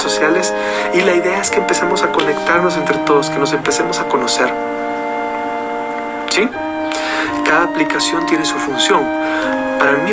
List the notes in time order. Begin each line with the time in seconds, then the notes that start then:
0.00 G#3 D#4 C5 G#5
0.75 F5
1.45 A#3 D4 A#4
1.82 G#3
2.17 G3 D#4 G5
2.54 F3
2.89 D#3
3.63 A#3 D4 F5
6.51 D#4 G5
7.25 D4 F4 A#5
7.62 D#4
7.97 F4
8.32 G#5
8.69 D#4 G5
9.39 C4 C5 G#5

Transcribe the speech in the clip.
sociales y la idea es que empecemos a conectarnos entre todos, que nos empecemos a conocer. ¿Sí? Cada aplicación tiene su función. Para mí